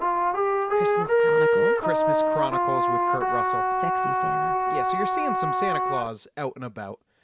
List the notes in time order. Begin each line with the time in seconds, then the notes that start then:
0.00 F4
0.34 G4
0.69 G#4
1.08 A#4
1.81 D#4
2.50 F4
3.20 F#4